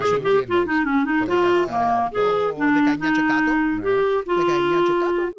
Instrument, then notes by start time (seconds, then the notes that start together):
clarinet
0.00 G#4
0.22 G4
0.48 F4
0.66 D#4
0.84 C#4
1.04 D#4
1.26 F4
1.68 A#3
2.11 G#4
2.56 D4
2.97 D#4
3.81 G4
4.26 F4